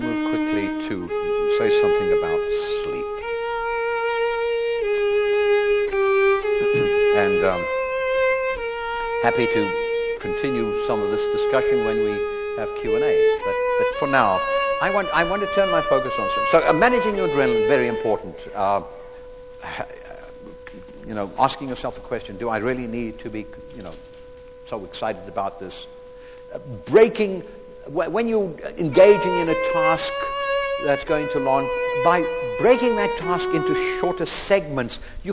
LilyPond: \new Staff \with { instrumentName = "violin" } { \time 4/4 \tempo 4 = 56 dis'4 gis'2 ais'4~ | ais'8 gis'4 g'8 gis'4 c''4 | ais'4. gis'2~ gis'8 | a'8 b'8 cis''4 d''4 cis''8 b'8 |
a'4 b'2.~ | b'1~ | b'2. ais'8 c''8 | cis''4 b'4. ais'8 fis'4 | }